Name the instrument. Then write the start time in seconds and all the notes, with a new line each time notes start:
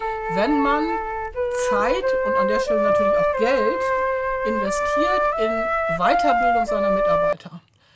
flute
0.00 A4
1.34 B4
2.01 C5
2.66 D5
3.33 C5
4.65 D5
5.32 E5
5.99 F5
6.66 D5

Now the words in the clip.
Wenn man Zeit und an der Stelle natürlich auch Geld investiert in Weiterbildung seiner Mitarbeiter.